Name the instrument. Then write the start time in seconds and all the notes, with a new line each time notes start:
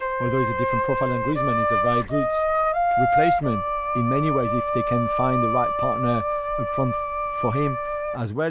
flute
0.00 C5
1.35 D5
2.09 D#5
2.73 F5
3.42 D5